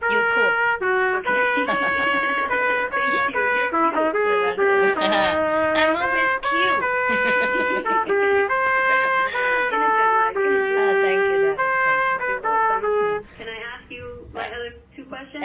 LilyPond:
\new Staff \with { instrumentName = "trumpet" } { \time 4/4 \tempo 4 = 145 ais'2 fis'4 b'4 | cis''2 b'4 cis''4 | b'4 e'8 dis'8 gis'4 g'4 | dis'2~ dis'8 c''4 cis''8~ |
cis''8 b'2~ b'8 a'8 g'8~ | g'8 c''2 b'4 a'8~ | a'4 g'2. | c''4. b'8 a'4 gis'4 | }